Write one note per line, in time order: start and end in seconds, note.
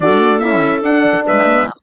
0.00 0.42 D4
0.00 0.40 F#4
0.00 1.25 A4
0.00 0.39 D5
0.39 0.82 C#4
0.39 0.82 E4
0.39 0.81 E5
0.82 1.24 D4
0.82 1.68 D4
0.82 1.26 F#5
1.25 1.68 G#3
1.25 1.67 B4
1.25 1.68 E5